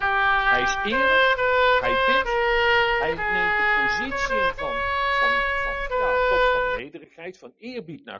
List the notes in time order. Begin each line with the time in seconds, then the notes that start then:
0.00 G4
0.91 C5
1.36 B4
1.82 C5
2.25 A#4
3.17 G#4
4.10 C#5
4.28 C5
4.57 C#5
5.89 B4